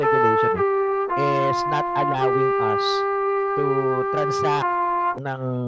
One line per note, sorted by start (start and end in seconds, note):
0.01 0.56 A4
0.56 1.09 G4
1.09 2.18 F4
2.18 4.60 G4
4.60 5.15 F4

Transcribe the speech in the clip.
regulation eh, is not allowing us to transact ng